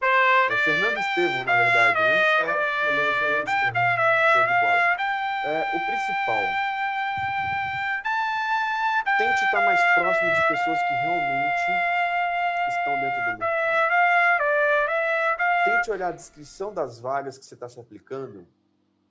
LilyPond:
\new Staff \with { instrumentName = "trumpet" } { \time 4/4 \tempo 4 = 121 c''4 d''4 g''4 f''4 | dis''4 d''2 g''8 f''8 | e''4 f''4 g''2~ | g''1~ |
g''16 a''2 g''4 f''8.~ | f''16 e''4 f''2~ f''8.~ | f''2. e''4 | f''4 d''4 e''4 f''4 | }